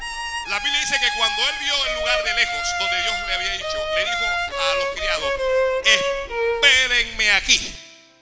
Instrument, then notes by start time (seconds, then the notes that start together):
violin
0.00 A#5
0.45 G#5
1.83 D#5
2.24 F5
3.60 D#5
4.05 F5
4.51 C#5
4.97 D#5
5.20 C#5
5.37 C5
5.83 C#5
6.28 A#4